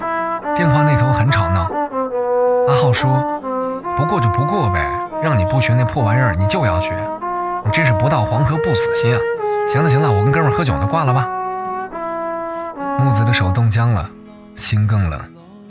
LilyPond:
\new Staff \with { instrumentName = "trombone" } { \time 4/4 \tempo 4 = 141 e'4 d'2 e'4 | d'8 c'8 b2 d'4 | c'4 f'2. | dis'2 d'4 dis'4~ |
dis'4 f'4 dis'2 | ais'2 gis'2~ | gis'4 cis'4 fis'2 | e'2 cis'2 | }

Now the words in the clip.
电话那头很吵闹。阿浩说：“不过就不过呗，让你不学那破玩意儿，你就要学，你这是不到黄河不死心啊！行了行了，我跟哥们喝酒呢，挂了吧。”木子的手冻僵了，心更冷，